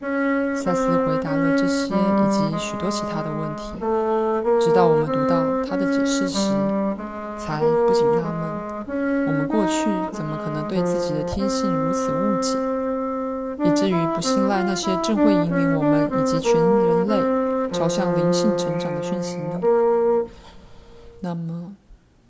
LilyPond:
\new Staff \with { instrumentName = "bassoon" } { \time 4/4 \tempo 4 = 95 cis'4 c'4 cis'4 g4 | gis2 a4 ais4 | c'4 cis'4 g4 gis4 | ais4 gis4 cis'4 dis'4 |
gis4 f4 c'2~ | c'4. d'8 e'8 c'8 f'8 e'8 | d'8 cis'8 d'8 c'8 ais4 c'4 | f2. ais4 | }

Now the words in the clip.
赛斯回答了这些以及许多其他的问题。直到我们读到他的解释时，才不禁纳闷：我们过去怎么可能对自己的天性如此误解，以至于不信赖那些正会引领我们以及全人类朝向灵性成长的讯息呢？那么，